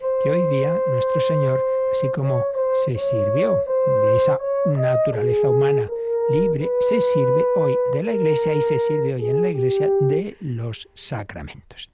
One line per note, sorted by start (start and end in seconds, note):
0.00 2.20 C5
2.21 2.54 C#5
2.54 2.90 C5
2.94 3.66 C#5
3.66 4.38 C5
4.38 4.75 C#5
4.76 5.12 D#5
5.13 5.86 G#4
5.88 6.59 A#4
6.59 8.03 B4
8.03 9.13 A#4
9.18 9.53 G#4
9.53 10.26 G4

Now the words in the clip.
que hoy día nuestro Señor, así como se sirvió de esa naturaleza humana libre, se sirve hoy de la Iglesia y se sirve hoy en la Iglesia de los sacramentos.